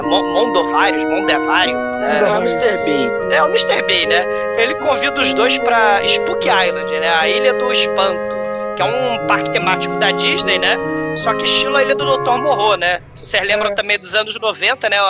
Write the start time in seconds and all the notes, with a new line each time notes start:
0.00 D4 F4 A#4 A#5
0.79 D#4 F#5
1.22 F4
1.58 B3 F#4 D#5
2.00 G#4
2.39 A#3 A#4 C#5 F5
2.80 G#3
3.19 F#3 D#5
4.01 G#3 G#4 C5
4.79 C#4 C#5 F5
5.18 C4
5.58 A#3 A#4
6.02 G#3
6.41 F#3 D#5
7.18 G#3 G#4 C5
8.79 C#3 C#5 F5
9.19 D#3
9.58 F3 C#4 G#4
10.37 F#3 D#5
10.43 A#4
10.81 D#3
11.20 G#3 C4 G#4
11.99 C#3 F4 C#5